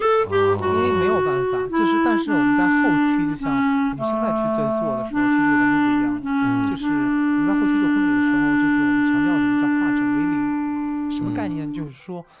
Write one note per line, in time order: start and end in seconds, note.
0.00 0.27 A4
0.29 0.57 G4
0.59 1.69 F#4
1.69 2.24 E4
2.24 3.38 D4
3.38 3.95 C#4
3.97 5.10 A3
5.10 6.21 D4
6.21 6.77 C#4
6.79 11.88 D4